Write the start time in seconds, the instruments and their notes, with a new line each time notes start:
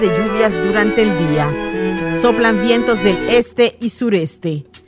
0.00 cello A3, viola A4, violin C#5 E5
0.25 viola G4, violin B4
0.49 cello D4, viola F#4, violin A4 F#5
0.73 cello C#4, viola E4
0.99 cello B3, viola D4, violin B4
1.24 cello A3
1.48 cello G#3, viola E4, violin G#5
1.71 cello F#3, violin A4
1.94 cello E3, violin B4
2.22 cello A3
2.44 cello B3, violin F#5
2.67 violin F#4
2.92 cello B2, viola D#4, violin B4
3.19 violin A4